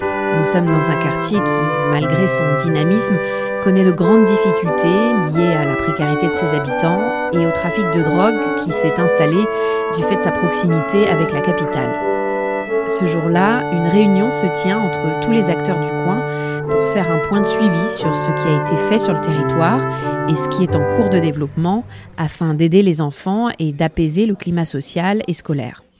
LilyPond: <<
  \new Staff \with { instrumentName = "trumpet" } { \time 4/4 \tempo 4 = 90 b'4 c''4 d''4 e''4 | d''2 c''4 d''4 | e''4 fis''4 g''8 fis''8 e''4 | fis''4 e''8 d''8 cis''4 d''4 |
e''4 d''8 e''2~ e''8 | fis''1~ | fis''4 e''4 d''4 c''4 | b'8 a'2~ a'8 g'4 | }
  \new Staff \with { instrumentName = "horn" } { \time 4/4 g'2 a'8 b'8 c''4 | b'2 a'4 g'8 fis'8 | e'4 a'4 b'4. a'8~ | a'4 b'4 a'4. gis'8 |
a'2 b'4 a'4~ | a'1~ | a'2. fis'4 | g'2 fis'4 d'4 | }
  \new Staff \with { instrumentName = "trombone" } { \time 4/4 d'4 e'4 f'4 g'4~ | g'2 e'4 d'4 | a'8 g'8 fis'8 e'8 d'4 e'4 | d'8 cis'8 b4 e'4 d'4 |
cis'4 d'2 cis'4 | d'1~ | d'4 c'8 e'8 a4 d'4~ | d'4 e'4 d'8 c'8 b4 | }
  \new Staff \with { instrumentName = "tuba" } { \time 4/4 g4 e4 d4 c4 | g2 a4 b4 | cis'4 d'8 cis'8 b4 cis'4 | d'4 gis4 a4 b4 |
a8 g8 fis4 g4 a4 | d1~ | d4 a4 fis4 d4 | g4 c4 d4 g,4 | }
>>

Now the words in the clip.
Nous sommes dans un quartier qui, malgré son dynamisme, connaît de grandes difficultés liées à la précarité de ses habitants et au trafic de drogue qui s'est installé du fait de sa proximité avec la capitale. Ce jour-là, une réunion se tient entre tous les acteurs du coin pour faire un point de suivi sur ce qui a été fait sur le territoire et ce qui est en cours de développement afin d'aider les enfants et d'apaiser le climat social et scolaire.